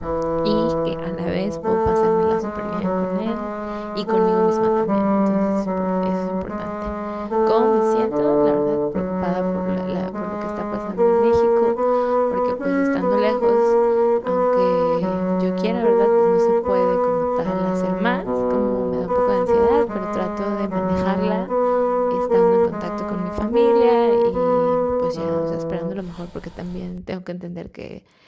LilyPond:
\new Staff \with { instrumentName = "bassoon" } { \time 4/4 \tempo 4 = 74 e2 a4 gis8 fis8 | gis4 a4 g4 fis4 | gis4 a4 d4 fis4~ | fis8 gis4 ais4 b4 cis'8 |
b8 ais4 b4 fis4 ais8~ | ais8 b4 fis4 b,4 b8 | ais8 gis4 fis4 b4 ais8 | gis4 ais4 b4 e4 | }